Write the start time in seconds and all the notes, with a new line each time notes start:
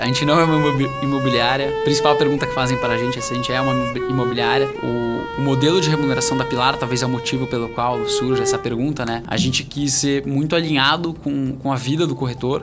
0.00 B4
0.79 C#5
1.60 A4
2.37 B4
3.17 C#5
3.96 F#4
4.35 G#4
4.74 A#4
7.91 G#4
8.29 G4